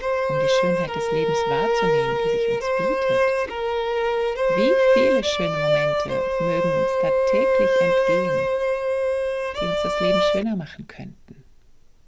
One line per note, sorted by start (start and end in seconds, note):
0.00 0.87 C5
0.87 2.60 A#4
2.60 3.47 C5
3.49 4.35 A#4
4.35 5.22 C5
5.22 6.08 D5
6.08 9.54 C5
9.54 10.41 D5